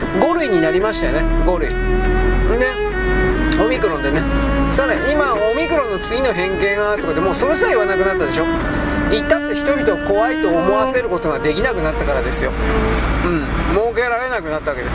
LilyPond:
\new Staff \with { instrumentName = "cello" } { \time 4/4 \tempo 4 = 148 e'4 fis'4 e'2 | fis'2~ fis'16 gis'4 fis'8.~ | fis'16 dis'4 e'8 dis'8 cis'4. dis'16~ | dis'16 f'8 fis'16 gis'16 ais'4 gis'4.~ gis'16~ |
gis'4~ gis'16 cis'4 fis'4.~ fis'16~ | fis'16 e'4 d'2~ d'8.~ | d'4 dis'4 c'4 ais4~ | ais2. a4 | }